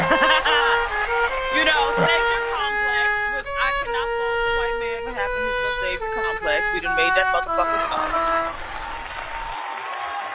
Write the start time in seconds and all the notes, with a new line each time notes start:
0.00 C5
0.45 A#4
0.89 G#4
1.08 A#4
1.29 C5
1.74 A#4
2.58 G#4
3.44 C#5
3.85 A#4
5.16 B4
6.00 A4
6.40 G#4
6.83 F#4
7.46 E4
7.88 D#4
8.10 E4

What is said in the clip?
you know, savior complex, which I cannot fault the white man for having his little savior complex. We done made that motherfucker stop.